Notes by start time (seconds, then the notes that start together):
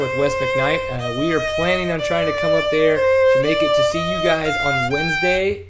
0.00 C5
0.99 D#5
1.98 D5
2.95 C5
3.43 D5
3.91 D#5
4.44 F5
4.90 G5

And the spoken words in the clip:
with Wes McKnight. Uh, we are planning on trying to come up there to make it to see you guys on Wednesday